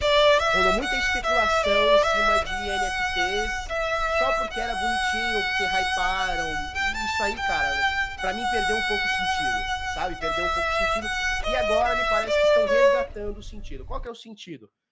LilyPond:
\new Staff \with { instrumentName = "violin" } { \time 4/4 \tempo 4 = 147 d''4 e''4 fis''4 e''4 | d''4 e''4 fis''2~ | fis''4 e''2 fis''4~ | fis''1~ |
fis''8 g''8 a''4 g''2 | fis''1~ | fis''4 e''2 fis''4 | dis''4 e''4 d''4 cis''4 | }